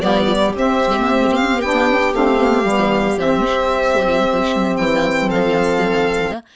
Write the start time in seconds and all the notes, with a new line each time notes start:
0.00 G3 B3 G4 D5
0.54 C4 E5
1.35 F5
1.60 B3 D4 G5
2.12 A3 C4 F5
2.64 G3 B3
3.18 C4 E5
4.76 E3 G5
5.28 F3 A4 F5